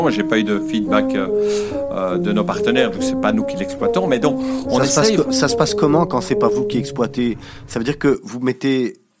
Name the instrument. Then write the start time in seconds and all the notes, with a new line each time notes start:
tuba
0.00 D#4
0.87 C4
1.25 G#3
1.70 C#4
2.11 F3
2.53 G#3
2.74 A#3
2.97 C4
3.38 C#4
3.80 A#3
4.20 C4
4.64 C#4
5.24 C4
5.48 A#3
5.67 G#3
5.88 F#3
6.30 G#3
6.72 C#3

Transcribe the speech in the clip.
Moi, j'ai pas eu de feedback euh, de nos partenaires, vu que c'est pas nous qui l'exploitons. Mais donc, on ça, se passe, essaye. ça se passe comment quand c'est pas vous qui exploitez? Ça veut dire que vous mettez